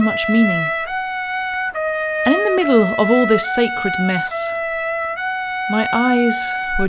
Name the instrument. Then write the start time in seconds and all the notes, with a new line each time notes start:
trumpet
0.00 E5
0.86 F#5
1.73 D#5
2.60 E5
3.43 F#5
4.30 E5
5.16 F#5